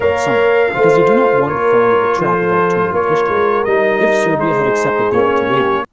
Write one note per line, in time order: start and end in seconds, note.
0.00 0.73 A#3
0.00 0.72 A#4
0.00 0.71 C#5
0.00 1.47 F5
0.74 1.47 A3
0.74 3.66 F4
0.74 1.47 C5
1.47 2.17 A#3
1.47 2.21 A#4
1.47 2.20 C#5
2.17 2.90 F3
2.17 2.95 A4
2.17 2.93 C5
2.92 3.28 A#3
2.92 4.39 A#4
2.92 3.64 C#5
3.29 3.65 G#3
3.64 4.37 G3
3.64 5.14 D#4
3.64 4.37 D#5
4.37 5.10 G#3
4.37 5.45 G#4
4.37 5.11 C5
5.11 5.85 A#3
5.11 5.85 C#4
5.11 5.84 C#5
5.45 5.82 G4